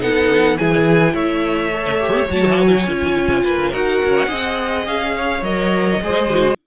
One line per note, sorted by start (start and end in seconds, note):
0.00 0.57 B3
0.00 0.57 D#4
0.00 0.58 A4
0.00 0.57 F#5
0.57 1.14 E3
0.57 1.72 E4
0.57 1.12 G#4
0.57 1.14 G#5
1.12 2.28 A3
1.12 3.41 C#5
1.12 2.29 E5
1.73 1.99 A4
1.99 2.28 G4
2.28 2.86 F#3
2.28 2.85 F#4
2.28 2.59 A5
2.60 3.72 G#5
2.86 3.43 C#4
2.86 3.73 F4
3.43 3.73 A#3
3.43 3.70 B4
3.70 4.02 D#4
3.70 4.28 F#4
3.70 4.28 A#4
3.70 4.86 F#5
4.04 4.30 C#4
4.28 4.86 C4
4.28 5.42 G#4
4.28 5.14 D#5
4.86 5.42 C#4
4.86 5.43 F5
5.16 6.02 C#5
5.42 5.99 F#3
5.42 6.01 A#4
5.42 6.55 D#5
6.02 6.55 G#3
6.02 6.29 G#4
6.02 6.55 C5
6.29 6.55 F#4